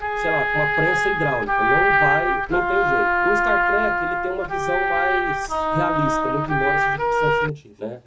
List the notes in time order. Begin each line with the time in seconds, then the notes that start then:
0.00 G#4
1.46 G4
2.50 F4
4.48 G4
5.48 D#4
6.48 G4
6.98 A#4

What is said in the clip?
sei lá, com uma prensa hidráulica. Não vai, não tem jeito. O Star Trek, ele tem uma visão mais realista, muito embora seja ficção científica, né?